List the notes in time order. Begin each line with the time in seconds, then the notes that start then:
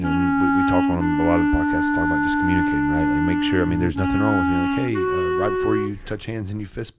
0.00 C#4
0.97 D4
3.93 C#4
4.91 F#4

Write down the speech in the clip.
know, and we, we talk on a lot of the podcasts, talk about just communicating, right? Like, make sure, I mean, there's nothing wrong with me. Like, hey, uh, right before you touch hands and you fist